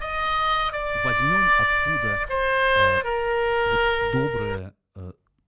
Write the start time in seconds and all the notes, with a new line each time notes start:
0.00 D#5
0.72 D5
2.29 C5
3.04 A#4